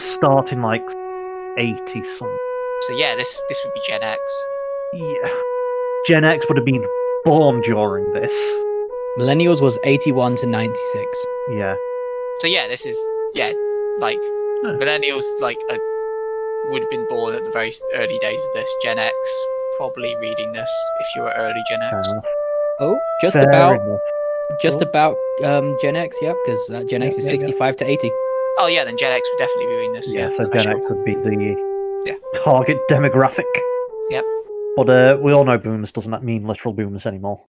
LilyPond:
\new Staff \with { instrumentName = "horn" } { \time 4/4 \tempo 4 = 54 fis'2 b'4 cis''4~ | cis''8 b'4 ais'8 b'8 ais'8 gis'4 | b'2.~ b'8 a'8 | gis'2 a'2 |
c''2 d''8 e''8 f''8 e''8 | d''8 e''8 d''4. c''4 b'8 | g'4 c''4 b'4 g'4~ | g'4 c''4 b'8 a'8 gis'4 | }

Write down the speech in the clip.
start in like eighty something. So yeah, this this would be Gen X. Yeah. Gen X would have been born during this. Millennials was 81 to 96. Yeah. So yeah, this is yeah, like Huh. millennials like uh, would have been born at the very early days of this. Gen X probably reading this if you were early Gen X. Oh, just Fair about enough. just Cool. about um Gen X, yeah, because uh, Gen Yeah, X is yeah, yeah. 65 to 80. Oh yeah, then Gen X would definitely be reading this. Yeah, Yeah, so Gen you're- X would be the Yeah. target demographic. Yep. But uh, we all know boomers doesn't that mean literal boomers anymore.